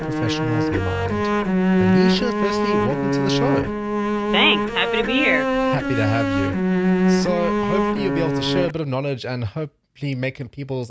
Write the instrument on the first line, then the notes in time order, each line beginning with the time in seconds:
cello
0.00 D#3
0.76 A#3
1.09 G#3
1.45 F#3
2.18 G#3
2.91 C#3
3.64 G#3
4.68 A#3
5.06 C4
5.80 C#4
6.53 F#3
7.26 G#3
7.96 C#3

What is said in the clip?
professional's mind. Elysia, firstly, welcome to the show. Thanks. Happy to be here. Happy to have you. So, hopefully, you'll be able to share a bit of knowledge and hopefully make people's